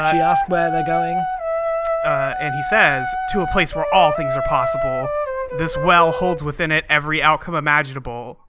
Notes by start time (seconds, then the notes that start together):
0.00 G5
0.48 F#5
1.38 E5
2.29 F#5
3.71 D5
4.15 E5
5.02 D5
5.25 C5
5.48 B4
5.71 C5
5.95 B4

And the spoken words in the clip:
Uh, she asks where they're going. uh, and he says, to a place where all things are possible. This well holds within it every outcome imaginable.